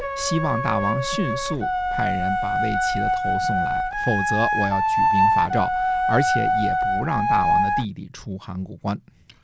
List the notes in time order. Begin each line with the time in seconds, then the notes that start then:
0.00 C#5
1.59 F#5
3.91 G#5
4.69 A5
5.48 F#5
7.04 G#5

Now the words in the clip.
希望大王迅速派人把魏齐的头送来，否则我要举兵伐赵，而且也不让大王的弟弟出函谷关。